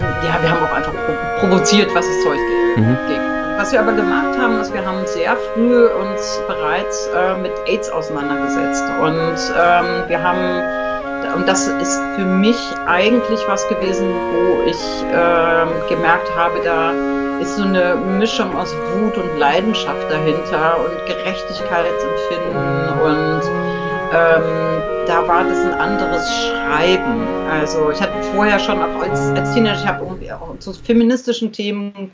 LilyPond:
<<
  \new Staff \with { instrumentName = "clarinet" } { \time 4/4 \tempo 4 = 64 fis''4 f''4 ais''4 gis''4 | f''4 dis''2.~ | dis''8. f''4 fis''4 gis''4 f''16~ | f''4.~ f''16 dis''4 cis''4 dis''16~ |
dis''4.~ dis''16 f''2~ f''16~ | f''4 dis''2. | f''8 fis''8 gis''4 dis''4 f''4~ | f''4 dis''2 f''4 | }
  \new Staff \with { instrumentName = "flute" } { \time 4/4 dis''4 cis''2 dis''4 | cis''4 c''2.~ | c''8. cis''2 dis''4 cis''16~ | cis''4.~ cis''16 c''4 ais'4 gis'16~ |
gis'16 ais'8 c''4 cis''2~ cis''16~ | cis''2. c''4 | cis''2 c''8 ais'8 gis'4 | ais'2 gis'2 | }
  \new Staff \with { instrumentName = "viola" } { \time 4/4 ais'4. gis'8 fis'8 f'8 dis'4 | f'8 fis'8 gis'2.~ | gis'4.~ gis'16 ais'4 gis'4~ gis'16~ | gis'2~ gis'8. f'4 dis'16~ |
dis'8. gis'2. ais'16~ | ais'2. gis'4~ | gis'2~ gis'8 fis'8 f'8 dis'8 | cis'2 c'4 gis4 | }
  \new Staff \with { instrumentName = "double bass" } { \time 4/4 dis'4 ais2 c'4 | cis'4 gis2.~ | gis8. cis'4 c'8 ais8 c'4 cis'16~ | cis'4.~ cis'16 gis4 ais4 c'16~ |
c'8. gis4 cis'4. b16 c'16 ais16~ | ais8. fis2~ fis16 gis4 | cis8 dis8 f8 fis8 gis4 cis'8 c'8 | ais8 gis8 fis4 gis4 cis4 | }
>>